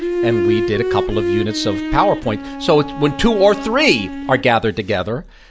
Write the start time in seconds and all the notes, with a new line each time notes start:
0.00 F4
0.71 F#4
1.10 F4
1.46 D#4
2.24 C#4